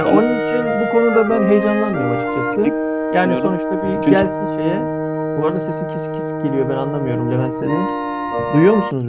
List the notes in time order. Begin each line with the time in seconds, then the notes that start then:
0.00 D#3 A#4 D#5 F#5
0.61 A#3 F5
0.94 D5
1.11 G#4
1.25 C4 G4 C5 D#5
1.61 G#4
1.92 D4 G4 A#4 F5
2.26 F4
2.55 D#4 G5
3.83 D#3
7.04 D#4
7.65 D4 F4 A#5
8.30 A#3 D5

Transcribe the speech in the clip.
Ama- onun için bu konuda ben heyecanlanmıyorum açıkçası. Yani sonuçta bir Çünkü- gelsin şeye. Bu arada sesin kesik kesik geliyor. Ben anlamıyorum Levent seni. Duyuyor musunuz